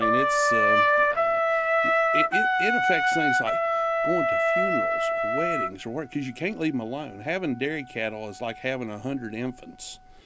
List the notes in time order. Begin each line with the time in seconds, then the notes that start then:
0.00 D5
1.15 E5
2.31 F#5
3.45 E5
5.71 F#5